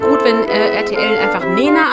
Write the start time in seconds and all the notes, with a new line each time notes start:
0.00 A3 C4 E4 A4
0.46 G#3 B3 E5
0.91 A3 C4 A4 F5
1.16 B3 D4
1.39 C4 E4 G4 E5
1.64 D4 F4 F5